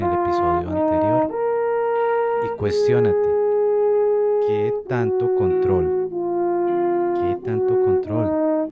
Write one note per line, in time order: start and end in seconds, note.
0.00 0.64 F4
0.65 1.29 D#4
1.29 2.58 A#4
2.59 4.85 G#4
4.85 6.10 F#4
6.10 7.39 F4
7.42 8.04 F#4
8.04 8.69 D#4